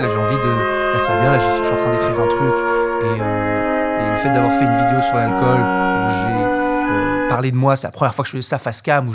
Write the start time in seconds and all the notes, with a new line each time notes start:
0.00 G#3 G#4 C5 D#5
0.54 F#4
1.04 A3 F4 F5
1.61 D#5
2.12 A#3 A#4 C#5
3.16 C4 D#4 G#4 D#5
4.20 C#4 F5
5.26 F#3 A#4 F#5
6.30 B3 D4 B4
6.84 G#5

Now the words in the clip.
Là, j'ai envie de. Là, ça va bien. Là, je suis en train d'écrire un truc. Et, euh, le fait d'avoir fait une vidéo sur l'alcool où j'ai euh, parlé de moi, c'est la première fois que je fais ça face cam, où